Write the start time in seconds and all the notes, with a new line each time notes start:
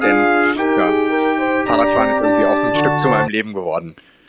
0.00 D4 F4 G#4 F5
0.54 D#4 G4 A#4 G5
0.84 G#4
1.09 A#4
1.38 C5
1.65 D4 D5 A#5
1.94 C4
2.20 D4 A5
2.72 D3 F#4
3.03 C5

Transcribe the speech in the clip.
Denn ja, Fahrradfahren ist irgendwie auch ein Stück zu meinem Leben geworden.